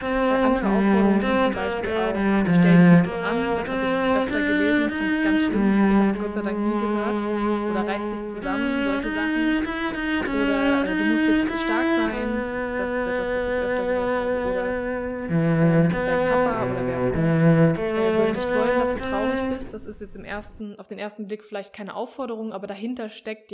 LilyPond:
\new Staff \with { instrumentName = "cello" } { \time 4/4 \tempo 4 = 98 c'4 g4 c'8 ais8 a8 g8 | f4 ais4 c'4 d'4 | dis'4 g4 gis2~ | gis4.~ gis16 cis'4 dis'4 e'16~ |
e'16 dis'8 cis'4 dis'4 e'4 b16~ | b1~ | b4 e4 b4 b,4 | e4 a4 b4 c'4 | }